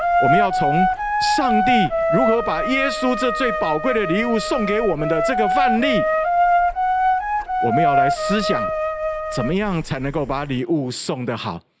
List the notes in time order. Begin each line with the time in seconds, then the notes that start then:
0.00 F5
0.47 F#5
0.97 G#5
1.40 F#5
1.89 E5
2.36 D#5
4.98 E5
5.30 F#5
5.78 D#5
6.24 F5
6.73 F#5
7.19 G#5
7.46 F#5
7.69 F5
8.15 D#5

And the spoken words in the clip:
我们要从上帝如何把耶稣这最宝贵的礼物送给我们的这个范例。我们要来思想，怎么样才能够把礼物送的好？